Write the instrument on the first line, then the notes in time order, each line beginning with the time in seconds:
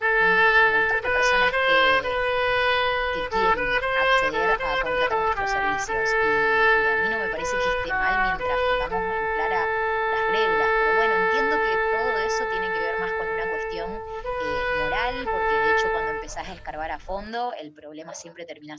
oboe
0.00 A4
1.03 B4
1.52 C5
2.03 B4
3.31 A4
3.56 B4
3.81 C5
4.32 A4
4.59 C5
4.85 B4
5.10 A4
5.35 G4
5.87 A4
7.36 B4
7.88 F#4
8.39 B4
8.90 A4
14.23 B4
15.25 A4